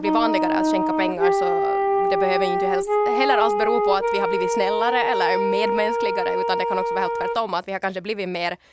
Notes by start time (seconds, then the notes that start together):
0.00 D#4
1.15 G4
2.84 G#4
3.98 A#4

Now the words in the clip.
blir vanligare att skänka pengar så det behöver ju inte helst, heller alls bero på att vi har blivit snällare eller medmänskligare utan det kan också vara helt tvärtom att vi har kanske blivit mer